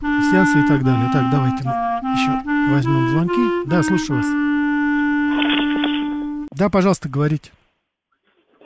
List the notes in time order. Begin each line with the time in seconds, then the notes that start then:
0.02 D4
0.81 C4
1.64 A#3
2.01 C4
2.44 D4
2.82 E4
3.25 F4
3.65 D#4
4.07 D4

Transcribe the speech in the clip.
христианство и так далее. Так, давайте мы еще возьмем звонки. Да, слушаю вас. Да, пожалуйста, говорите.